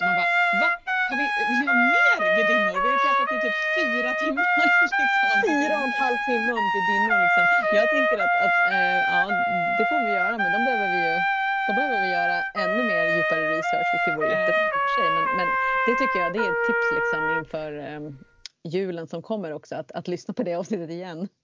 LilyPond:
\new Staff \with { instrumentName = "trumpet" } { \time 4/4 \tempo 4 = 110 f''4. fis''8 gis''4 f''4 | dis''4 cis''4 dis''2 | f''4 g''4 gis''2 | ais''4 f''4 dis''4 f''4 |
g''4 f''2 g''4~ | g''2. dis''4~ | dis''4 f''4 dis''4 cis''4 | c''2 ais'2 | }